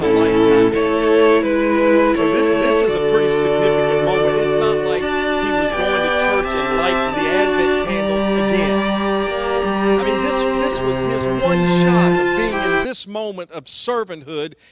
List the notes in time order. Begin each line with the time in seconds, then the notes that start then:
0.00 A2 C#4 E4 A4
0.70 A3 E4 A4 C#5
1.42 G#3 B4
2.15 A3 A4 C#5
2.83 D3 F#4 D5
4.99 D4 D5 A5
5.70 B3 G4 G5
6.43 C4 E5 A5
7.12 D4 F#4 D5
7.84 G3 G4 A#5
9.26 A#3
9.63 G3
10.00 C4 C5
10.74 C3
11.43 F3 F4 A5
12.14 F4
12.51 E4 G4 G5